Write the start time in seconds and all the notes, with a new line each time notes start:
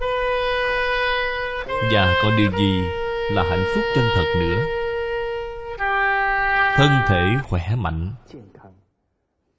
0.00 B4
1.67 C5
2.52 A#4
5.78 G4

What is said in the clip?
Và còn điều gì là hạnh phúc chân thật nữa? Thân thể khỏe mạnh.